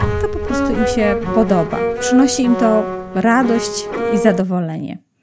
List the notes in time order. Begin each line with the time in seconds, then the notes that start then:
0.00 G#3
0.48 C#4
0.75 B3
0.98 A#3
1.23 F#3
1.46 G#3
1.71 A#3
1.96 B3
2.43 F#3
3.44 G#3
3.96 A#3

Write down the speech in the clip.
to po prostu im się podoba. Przynosi im to radość i zadowolenie.